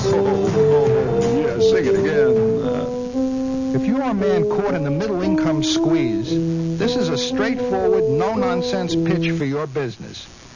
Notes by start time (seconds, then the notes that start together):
0.01 G3
0.53 A3
1.06 A#3
1.56 A3
1.84 G3
2.10 A3
2.63 B3
3.13 C4
4.18 G#3
4.67 C#4
5.22 D#4
5.73 E4
6.27 E3
6.82 B3
7.29 C4
7.55 B3
7.80 A3
8.35 B3
8.88 E3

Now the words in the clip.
Oh, oh, yeah, sing it again. Uh, If you're a man caught in the middle income squeeze, this is a straightforward, no nonsense pitch for your business.